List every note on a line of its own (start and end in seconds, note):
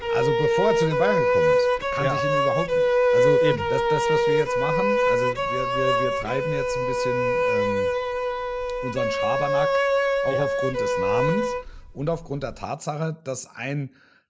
0.00 0.90 A#4
0.90 1.79 B4
1.80 2.67 C#5
2.67 3.57 B4
3.57 4.45 A#4
4.45 5.35 B4
5.35 6.24 C#5
6.26 8.95 B4
8.96 10.73 C#5
10.73 11.63 B4